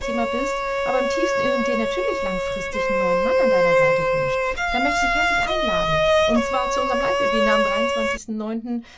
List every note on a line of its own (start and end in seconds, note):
0.01 2.73 C#5
2.73 4.55 C5
4.56 5.46 F5
5.46 6.35 D#5
6.35 8.17 C#5